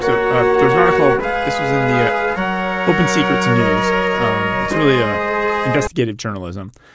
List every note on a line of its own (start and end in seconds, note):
0.00 1.18 A#3
0.00 1.18 F#4
0.00 1.18 C#5
0.00 1.19 F#5
1.19 2.35 G#3
1.19 2.35 G#4
1.19 2.36 B4
1.19 2.37 F5
2.35 4.69 F#3
2.35 4.70 A#4
2.35 4.71 C#5
2.35 3.55 F#5
3.56 5.87 D#5
4.69 5.87 G#3
4.69 5.87 G#4
4.69 5.87 C5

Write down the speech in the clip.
So uh, there was an article. This was in the uh, Open Secrets News. Um, it's really a investigative journalism,